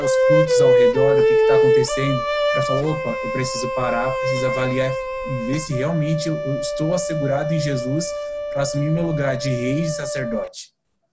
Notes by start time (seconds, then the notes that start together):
0.00 C5
0.47 B4
0.94 A4
1.87 D5
2.84 C5
5.70 D5